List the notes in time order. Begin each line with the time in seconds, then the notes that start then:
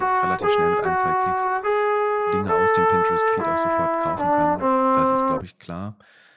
0.00 F#4
0.43 G#4
0.83 F#4
1.63 G#4
2.48 A4
3.40 E4
4.17 D4
4.59 C4